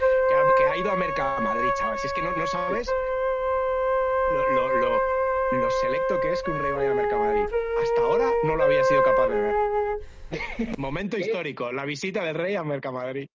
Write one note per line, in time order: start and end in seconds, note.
0.00 0.68 C5
0.68 2.82 C#5
2.86 6.42 C5
6.42 6.76 C#5
6.76 7.47 G#4
7.51 8.58 A#4
8.58 9.28 C5
9.28 9.99 G#4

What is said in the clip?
que ha, ido a Mercamadrid, chaval. Si es que no, no sabes lo, lo, lo, lo, selecto que es que un rey vaya a Mercamadrid. Hasta ahora no lo había sido capaz de ver. Momento histórico, la visita del rey a Mercamadrid.